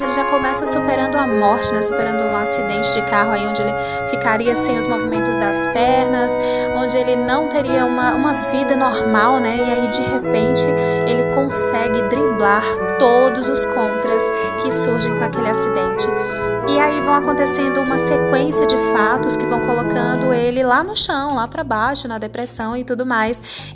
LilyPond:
<<
  \new Staff \with { instrumentName = "trumpet" } { \time 4/4 \tempo 4 = 94 cis''4 dis''2 f''4~ | f''2. fis''4 | gis''4 fis''2. | gis''2 fis''2 |
e''2 b'4 cis''4 | d''4 b'4 cis''4 b'4 | a'4 b'4 cis''4 d''4~ | d''4 cis''4 b'2 | }
  \new Staff \with { instrumentName = "horn" } { \time 4/4 gis'2 c''4 cis''4~ | cis''2. b'4~ | b'1~ | b'4 cis''2 b'8 fis'8 |
gis'2 b'4 a'4~ | a'4 b'4. a'4 gis'8 | a'4. gis'8 g'8 fis'4. | gis'4 e'4 fis'4 e'4 | }
  \new Staff \with { instrumentName = "trombone" } { \time 4/4 f'4 dis'4 gis'2~ | gis'2. fis'4 | e'4 dis'2. | e'2. dis'4 |
b2 e'2 | fis'4 e'2~ e'8. d'16 | cis'4 fis'8 e'4. d'8 cis'8 | b4 a2 gis4 | }
  \new Staff \with { instrumentName = "tuba" } { \time 4/4 cis'4 c'4 gis4 cis'4~ | cis'2. dis'4 | e'4 b2. | e'8 dis'8 cis'8 b8 a4 b4 |
e2 gis4 a4 | fis4 gis4 a4 e4 | fis4 gis4 ais4 b4 | e4 a4 dis4 e4 | }
>>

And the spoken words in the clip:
Ele já começa superando a morte, né? Superando um acidente de carro aí onde ele ficaria sem os movimentos das pernas, onde ele não teria uma, uma vida normal, né? E aí de repente ele consegue driblar todos os contras que surgem com aquele acidente. E aí vão acontecendo uma sequência de fatos que vão colocando ele lá no chão, lá para baixo, na depressão e tudo mais.